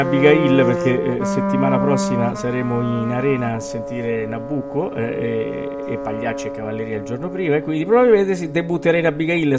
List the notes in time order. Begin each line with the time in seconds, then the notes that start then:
0.00 F3
1.18 G3
2.33 G#3
3.51 C#3